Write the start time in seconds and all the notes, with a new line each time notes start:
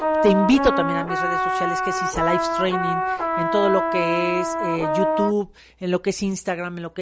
0.00 D#4
0.54 C#4
1.07 F#4
2.16 E4
2.70 F#4
3.19 E4
4.81 D#4